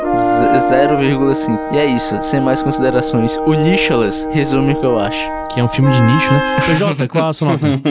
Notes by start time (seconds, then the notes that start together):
0.00 D4 F4 A#4 F5
0.96 D#4 G5
2.92 D#3
4.84 D#4
5.81 C4 C5 G#5